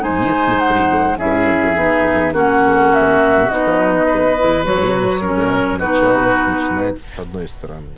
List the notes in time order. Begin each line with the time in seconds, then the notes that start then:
0.00 G#3 D#4 C5 G#5
0.59 F#5
1.17 C#4 E4 G#4 E5
1.76 B3 D#4
2.32 A#3 C#4 F#4 F#5
2.94 E5
3.49 B3 D#4 D#5
4.06 B4
4.38 E4
4.63 F#3 F#4 C#5
5.20 C#4 A#4
5.78 B3 D#4 F#4 B4